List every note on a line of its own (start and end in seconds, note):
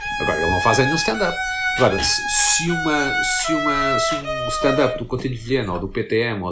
0.00 1.14 G#5
1.14 1.90 F#5
1.90 2.66 G#5
2.68 3.44 F#5
3.44 4.21 E5
4.24 5.01 D#5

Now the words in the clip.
Agora, ele não faz nenhum stand-up. Agora, se, uma, se, uma, se um stand-up do Coutinho Vilhena, ou do PTM, ou